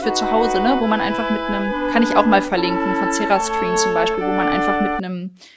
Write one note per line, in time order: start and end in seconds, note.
0.00 0.82 D#4
0.00 0.83 F#4
0.00 2.51 B4
0.00 0.80 F#5
0.80 1.66 E4
0.80 1.67 E4
0.80 2.46 G#5
1.66 2.50 B3
1.66 2.52 D4
2.51 3.34 C#4
2.51 3.34 E4
2.51 3.33 A4
2.51 4.19 A5
3.33 4.18 A3
3.33 5.00 A4
3.33 4.17 C#5
4.18 5.00 D4
4.18 5.00 D5
4.18 5.00 F#5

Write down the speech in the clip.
für zu Hause, ne, wo man einfach mit einem, kann ich auch mal verlinken, von Cerascreen zum Beispiel, wo man einfach mit einem,